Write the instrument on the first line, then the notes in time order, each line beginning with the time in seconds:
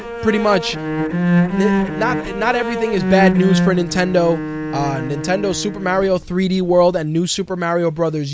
cello
0.00 A#3
0.73 D#3
1.12 F3
1.49 G3
1.88 D#3
2.25 A#3
2.97 F#3
3.37 F3
3.76 D#3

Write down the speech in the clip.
pretty much not not everything is bad news for Nintendo. Uh, Nintendo Super Mario 3D World and New Super Mario Bros.